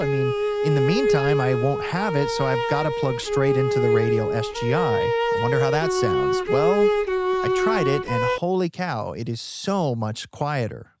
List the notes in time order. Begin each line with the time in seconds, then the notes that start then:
0.00 G#4
1.93 A#4
3.25 G#4
4.53 A#4
5.81 F#4
6.46 G#4
7.07 F#4
8.06 B4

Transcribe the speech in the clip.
I mean, in the meantime, I won't have it, so I've got to plug straight into the radial SGI. I wonder how that sounds. Well, I tried it and holy cow, it is so much quieter.